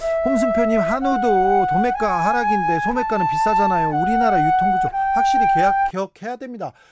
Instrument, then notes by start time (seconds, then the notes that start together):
flute
0.00 E5
0.99 F#5
1.94 G#5
2.94 A5
3.91 F#5
4.91 G5